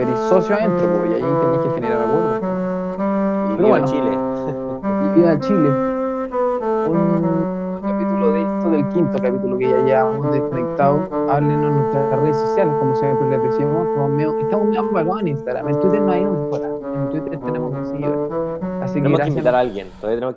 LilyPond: \new Staff \with { instrumentName = "bassoon" } { \time 4/4 \tempo 4 = 100 a4 f4 e4 a4 | fis4 g4 c2 | g4 c'4. b8 a8 g8 | fis4 g2. |
a4 d8 e8 fis8 d8 a4~ | a1~ | a2 d2 | cis4 b,8 cis8 d8 e8 fis4 | }